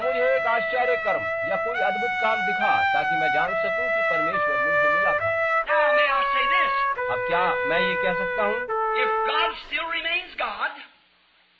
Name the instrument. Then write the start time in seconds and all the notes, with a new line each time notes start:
trumpet
0.00 E5
1.74 F#5
2.60 G5
3.03 F#5
3.47 E5
4.32 D5
5.19 E5
5.68 D5
6.07 C#5
6.96 B4
8.68 A4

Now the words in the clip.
मुझे एक आश्चर्य कर्म या कोई अद्भुत काम दिखा ताकि मैं जान सकूँ कि परमेश्वर मुझे मिला था। Now, may I say this? अब क्या मैं ये कह सकता हूँ If God still remains God,